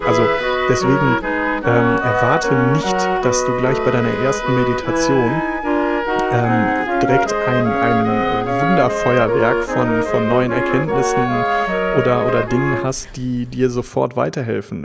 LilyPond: <<
  \new Staff \with { instrumentName = "flute" } { \time 4/4 \tempo 4 = 149 e''4 dis''4 cis''4 b'4 | cis''4 dis''4 cis''4 fis''4 | dis''1 | gis''2. fis''4~ |
fis''4 f''4 dis''4 f''4 | fis''4 f''4 dis''4 cis''4 | dis''2 cis''4 fis''4 | f''4 dis''2 cis''4 | }
  \new Staff \with { instrumentName = "oboe" } { \time 4/4 b'2 ais'4 gis'4 | fis'2. ais'4 | b'1~ | b'2 ais'2 |
gis'4. ais'8 c''4 cis''4 | dis''4 cis''4 c''4 ais'4 | gis'8 ais'8 c''4 gis'4 cis''4~ | cis''2~ cis''8 c''8 gis'4 | }
  \new Staff \with { instrumentName = "clarinet" } { \time 4/4 gis'4 fis'4. e'8 dis'4 | cis'4 b4 cis'4 fis'4~ | fis'2 gis'4 fis'4 | e'2 f'4 fis'4 |
dis'4 f'8 fis'8 gis'2~ | gis'2. f'4 | dis'4 gis'8 fis'8 f'4 fis'4 | gis'4 ais'4 gis'8. fis'16 f'4 | }
  \new Staff \with { instrumentName = "bassoon" } { \time 4/4 e4 b4 fis4 gis4 | ais4 b4 ais4 fis4 | b4 a4 gis4 b4 | e4 dis'4 d'4 dis'4 |
c'4 cis'4 gis4 cis'4 | c'4 cis'4 gis4 ais4 | c'8 ais8 gis4 cis'8 c'8 ais4 | gis4 fis4 gis4 cis4 | }
>>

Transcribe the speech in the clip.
Also deswegen ähm, erwarte nicht, dass du gleich bei deiner ersten Meditation ähm, direkt ein, ein Wunderfeuerwerk von, von neuen Erkenntnissen oder, oder Dingen hast, die dir sofort weiterhelfen.